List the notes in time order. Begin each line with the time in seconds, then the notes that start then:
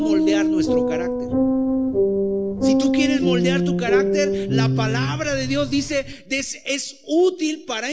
0.00 D#4
0.66 B3
1.31 C4
1.93 G3
2.60 C4
3.20 F3
3.86 G3
4.49 C3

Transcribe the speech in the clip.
moldear nuestro carácter. Si tú quieres moldear tu carácter, la palabra de Dios dice es, es, útil para